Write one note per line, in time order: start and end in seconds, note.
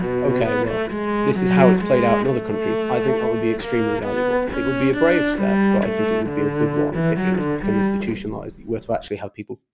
0.00 0.44 B2
0.44 0.66 B3
0.67 0.90 A3
0.90 1.35 G#3
1.35 1.80 F#3
1.81 2.25 G#3
2.25 3.60 A3
3.60 4.02 A#3
4.02 4.47 B3
4.53 4.93 C#4
4.93 5.37 D4
5.37 5.82 G3
5.84 6.26 A3
6.26 6.93 D3
6.95 7.16 E3
7.16 7.38 F#3
7.38 7.60 D3
7.62 8.07 G3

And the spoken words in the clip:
okay, well this is how it's played out in other countries, I think that would be extremely valuable. It would be a brave step, but I think it would be a good one if it was to become institutionalized. That you were to actually have people